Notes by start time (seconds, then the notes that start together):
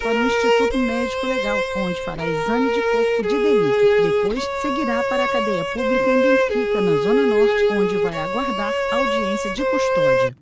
0.00 A#4
0.70 C5
2.18 A#4
3.22 G#4
4.35 C#5
5.77 C5
6.49 G#4
8.12 C#5
9.58 C5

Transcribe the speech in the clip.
para o Instituto Médico Legal, onde fará exame de corpo de delito. Depois seguirá para a cadeia pública em Benfica, na Zona Norte, onde vai aguardar audiência de custódia.